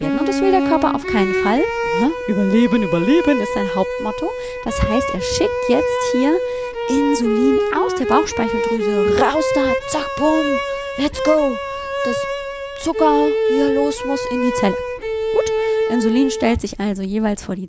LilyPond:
\new Staff \with { instrumentName = "violin" } { \time 4/4 \tempo 4 = 116 cis'2 fis'4 ais'4 | b'1~ | b'4 cis''4 b'2~ | b'4 ais'4 gis'4 fis'8 gis'8 |
ais'4 gis'4 c''4 cis''4~ | cis''4. c''8 cis''2~ | cis''4 a'2 b'4~ | b'4 a'2. | }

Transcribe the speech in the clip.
werden. Und das will der Körper auf keinen Fall. Ne? Überleben, überleben ist sein Hauptmotto. Das heißt, er schickt jetzt hier Insulin aus der Bauchspeicheldrüse raus da, zack, bumm, let's go. Das Zucker hier los muss in die Zelle. Gut, Insulin stellt sich also jeweils vor die